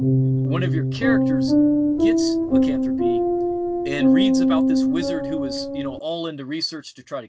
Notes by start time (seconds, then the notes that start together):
0.00 C3
1.00 C4
1.47 D4
1.98 E4
2.50 C4
2.99 F4
3.99 C4
4.99 C#4